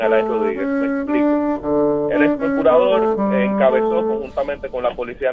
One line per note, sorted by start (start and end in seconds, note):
0.00 0.53 A3
0.54 1.06 C#4
1.06 1.58 D4
1.61 2.11 D3
2.11 2.37 D4
2.37 2.63 C#4
2.67 2.89 B3
2.89 3.15 A3
3.16 3.67 G3
3.67 4.19 A3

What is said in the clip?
Alain Rodríguez. Me explico. El ex procurador encabezó conjuntamente con la Policía